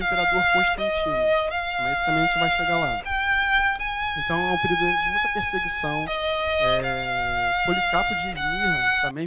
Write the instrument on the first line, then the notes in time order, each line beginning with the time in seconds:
violin
0.00 F5
0.78 D#5
1.50 F5
3.04 G5
3.79 G#5
6.06 D#5
6.83 F5
8.36 F#5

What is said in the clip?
imperador Constantino. Mas esse também a gente vai chegar lá. Então é um período de muita perseguição. É, Policarpo de Esmirra também